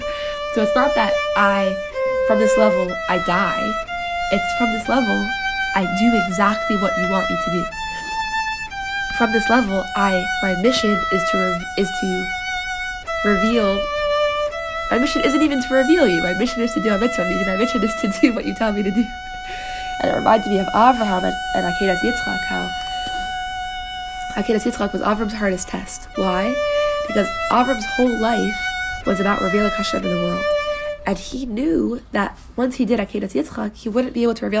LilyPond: \new Staff \with { instrumentName = "violin" } { \time 4/4 \tempo 4 = 62 d''2 c''4 e''4 | f''4 g''4 f''8 e''4. | a''4 g''4 fis''4 e''4 | fis''4. e''8 d''4 e''4 |
fis''4 e''2 fis''4~ | fis''1~ | fis''2. d''4 | e''8 fis''16 g''16 fis''4 e''4 d''4 | }